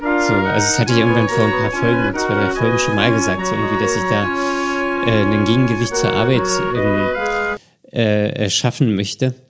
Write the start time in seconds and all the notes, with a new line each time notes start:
0.00 D4 F4 A#4 F5
0.43 D#4 F#5
0.85 C#4 F4 C#5 G#5
1.06 B3
1.27 A#3 F#4 A#5
1.50 B3
1.71 C#4 F4 G#5
1.91 B4
2.12 D#4 F#4 A#4 F#5
2.33 C#4
2.54 B3 D#5 G#5
2.92 C#4 F4 C#5
3.36 F#3 F#4 A#5
3.60 G#3
3.79 A#3
3.99 F#3
4.20 C#4 F4 G#5
5.90 A#3 F#4 F#5
6.31 F#3 A#4 C#5
6.73 B3 B4 D#5
7.14 G#3 G#4 F5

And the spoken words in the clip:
So, also das hatte ich irgendwann vor ein paar Folgen, zwei, drei Folgen schon mal gesagt, so irgendwie, dass ich da äh, ein Gegengewicht zur Arbeit ähm, äh, schaffen möchte.